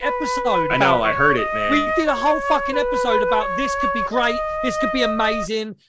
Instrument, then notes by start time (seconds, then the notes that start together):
flute
0.01 B4
1.02 C#5
1.36 D#5
2.05 C#5
2.72 B4
3.40 C#5
4.10 D#5